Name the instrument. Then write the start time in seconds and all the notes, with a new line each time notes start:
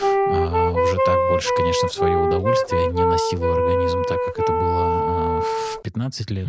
saxophone
0.00 G4
0.50 A4
0.73 B4
0.95 C5
1.44 B4
1.95 G4
2.42 C5
2.68 B4
2.91 A4
3.38 B4
4.35 A4